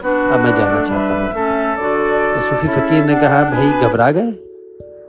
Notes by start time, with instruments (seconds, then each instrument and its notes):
0.00 bassoon B3, clarinet D4, oboe F#4, flute B4
0.44 flute D5
0.69 bassoon A3
0.86 bassoon G3, oboe B4, flute E5
1.33 bassoon A3, clarinet C#4, oboe A4
1.76 bassoon D3, clarinet F#4, flute D5
2.62 bassoon C#4, clarinet E4, flute E5
3.08 bassoon D4, clarinet D4, flute F#5
3.50 bassoon B3, oboe B4, flute G#5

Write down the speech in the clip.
अब मैं जाना चाहता हूँ। तो सूफी फ़कीर ने कहा, भाई, घबरा गए?